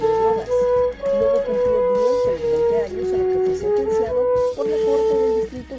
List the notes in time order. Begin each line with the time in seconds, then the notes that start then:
0.00 A4
0.47 B4
0.99 C#5
1.44 B4
2.40 A#4
2.90 F#4
3.60 G#4
3.83 A4
4.07 B4
4.57 A4